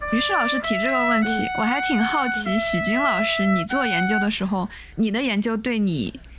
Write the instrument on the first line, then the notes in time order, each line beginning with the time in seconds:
trumpet
0.00 D5
0.63 E5
1.22 F#5
2.45 E5
3.68 F#5